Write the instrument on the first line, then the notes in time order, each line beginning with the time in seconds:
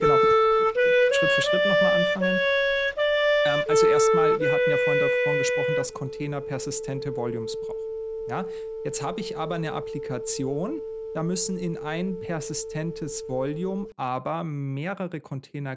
clarinet
0.00 A4
0.75 B4
1.10 C#5
1.45 D5
2.20 C#5
2.96 D5
3.66 A4
4.39 B4
5.86 A4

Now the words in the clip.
Genau, Schritt für Schritt nochmal anfangen. Ähm, also erstmal, wir hatten ja vorhin davon gesprochen, dass Container persistente Volumes brauchen. Ja, jetzt habe ich aber eine Applikation, da müssen in ein persistentes Volume aber mehrere Container